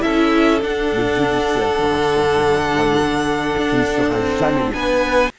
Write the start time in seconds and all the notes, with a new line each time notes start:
0.00 C#4 E4 A4 E5
0.61 D4 F#5
1.78 D3
3.57 D4
4.12 C4
4.72 B3 B4 G#5